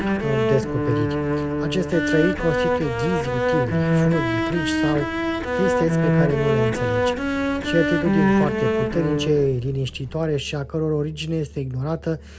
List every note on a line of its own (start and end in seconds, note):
0.00 0.20 G3
0.20 0.63 A3
0.63 1.91 D3
1.91 2.35 D4
2.39 2.81 B3
2.81 3.24 A#3
3.24 3.67 B3
3.70 4.11 E3
4.11 4.53 E4
4.53 4.96 D#4
4.98 5.42 E4
5.44 5.87 B3
5.88 6.30 E3
6.30 6.73 A3
6.75 7.17 B3
7.17 7.60 C#4
7.64 8.05 D4
8.05 8.47 G3
8.47 8.90 A3
8.92 9.35 D3